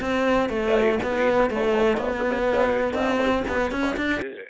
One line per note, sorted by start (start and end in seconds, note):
0.00 0.49 C4
0.49 0.98 A3
1.02 1.49 B3
1.49 1.97 A3
1.97 2.93 B3
2.93 3.43 C4
3.47 3.71 B3
3.71 3.96 C#4
3.96 4.21 D4